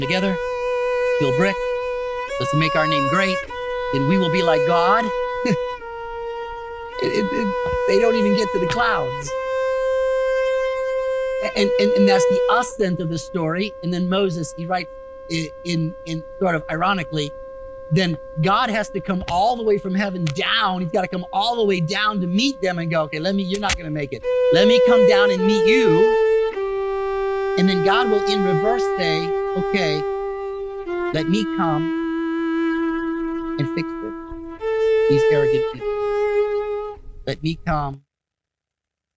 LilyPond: \new Staff \with { instrumentName = "violin" } { \time 4/4 \tempo 4 = 52 b'2 cis''4 b'4~ | b'4 ais'4 b'2 | c''2 b'4 c''4~ | c''1~ |
c''1~ | c''4 b'4 a'4 g'4~ | g'2~ g'8. f'16 e'4~ | e'2 a'4 gis'4 | }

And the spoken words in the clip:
together, build bricks. Let's make our name great then we will be like God. it, it, it, they don't even get to the clouds. And, and, and that's the ascent of the story. And then Moses, he writes in, in sort of ironically, then God has to come all the way from heaven down. He's got to come all the way down to meet them and go, okay, let me, you're not going to make it. Let me come down and meet you. And then God will in reverse say, okay, let me come and fix this. These arrogant people. Let me come,